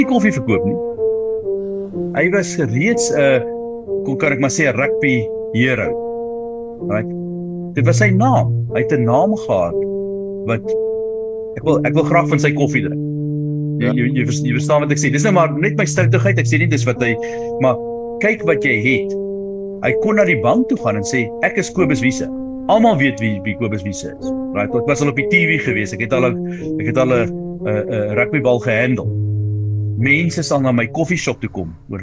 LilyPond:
\new Staff \with { instrumentName = "tuba" } { \time 4/4 \tempo 4 = 62 c'8 ais8 a8 g8 f4 ais4 | g4 a4 ais4 f4 | ais,4 a4 g4 a4 | d1~ |
d8 ais,4 ais4. gis8 g8~ | g8 a4 ais4 c'4 cis'8~ | cis'4 c'8 ais8 gis8 fis8 f8 dis8 | f8 fis8 gis4 gis,4 cis4 | }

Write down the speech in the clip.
nie koffie verkoop nie. Hy was reeds 'n uh, kon kan ek maar sê 'n rugby hero. Right. Dit was sy naam. Hy het 'n naam gehad wat ek wil ek wil graag van sy koffie drink. Jy ja. jy, jy jy verstaan wat ek sê. Dis nou maar net my stoutigheid. Ek sê nie dis wat hy maar kyk wat jy het. Hy kon na die bank toe gaan en sê ek is Kobus Wiese. Almal weet wie wie Kobus Wiese is. Right. Ek was al op die TV gewees. Ek het al ek het al 'n 'n rugbybal gehandel. Mense sal na my koffieshop toe kom oor